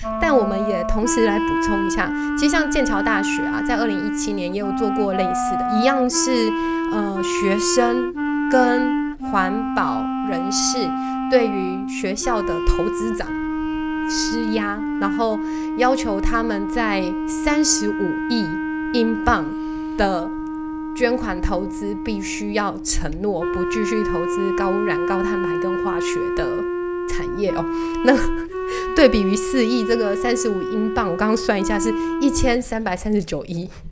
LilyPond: \new Staff \with { instrumentName = "clarinet" } { \time 4/4 \tempo 4 = 59 a4 e'4 d'2~ | d'8 c'8 b4 e'4 f'4 | d'4 c'2. | f'4 dis'4. d'8 dis'4~ |
dis'1~ | dis'2. f'4~ | f'2. e'4 | fis'2. e'4 | }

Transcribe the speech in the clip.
但我们也同时来补充一下，其实像剑桥大学啊，在二零一七年也有做过类似的，一样是呃学生跟环保人士对于学校的投资长施压，然后要求他们在三十五亿英镑的。捐款投资必须要承诺不继续投资高污染、高碳排跟化学的产业哦。那对比于四亿这个三十五英镑，我刚刚算一下是一千三百三十九亿